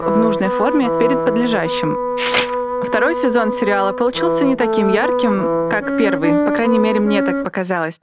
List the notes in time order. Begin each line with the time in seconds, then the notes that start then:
0.00 E3
0.41 B3
0.80 E3
1.62 B3
4.14 E3
4.57 A3
4.99 B3
5.36 E3
5.79 C#4
6.20 D4
6.61 B3
7.04 C#4